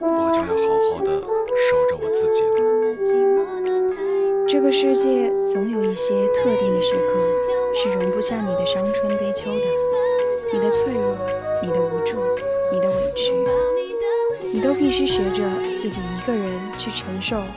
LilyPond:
\new Staff \with { instrumentName = "horn" } { \time 4/4 \tempo 4 = 121 e'4 a'4 g'8 a'8 b'4 | a'2 g'4 fis'4 | g'2.~ g'8 a'8 | b'1~ |
b'4 cis''2 b'4~ | b'4 ais'4 b'8 cis''8 dis''8 b'8 | ais'8 b'8 cis''4. b'4. | ais'4 fis'2. | }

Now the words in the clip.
我将要好好的守着我自己了。这个世界总有一些特定的时刻，是容不下你的伤春悲秋的，你的脆弱，你的无助，你的委屈，你都必须学着自己一个人去承受